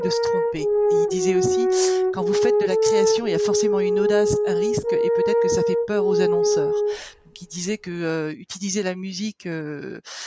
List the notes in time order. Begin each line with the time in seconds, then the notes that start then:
0.00 A#4
0.58 G#4
1.08 F#4
2.15 G#4
2.68 A4
3.23 G#4
4.84 A#4
5.90 G#4